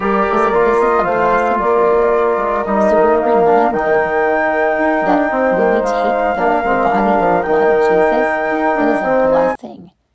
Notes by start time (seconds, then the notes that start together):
0.00 G3 G4 A#4 D5
0.30 A3
0.50 A#3 F4
0.80 D#5
1.04 A3 C5 F5
1.58 A#3 A#4 D5
2.37 G#3
2.64 G3 D#4 D#5
2.93 D#3
3.19 A#3 F5
3.46 D4
3.71 D#3 D#4 G5
4.78 D#4
5.05 D4
5.30 C4 C5
5.56 A#3
5.81 G#3 F5
6.36 A#3 D4 A#4
6.63 G#3 C4
6.89 G3 D4
7.19 F3
7.42 D#3 D#4 G5
8.50 D#4
8.75 D4
9.02 C4 C5
9.30 G#5